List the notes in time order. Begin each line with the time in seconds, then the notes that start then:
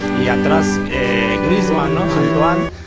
0.00 G2 B3 D4 G4
0.90 G3 D4 G4 B4
1.38 F#3
1.80 E3 E4 C#5